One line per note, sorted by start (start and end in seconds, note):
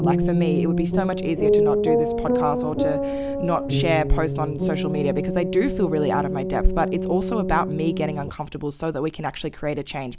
0.00 0.91 F3
0.91 1.37 F#3
1.39 1.85 G#3
1.85 2.26 A#3
2.26 2.72 B3
2.76 3.68 C#4
3.68 4.59 C#3
4.59 8.28 F#3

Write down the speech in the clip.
Like for me, it would be so much easier to not do this podcast or to not share posts on social media because I do feel really out of my depth. But it's also about me getting uncomfortable so that we can actually create a change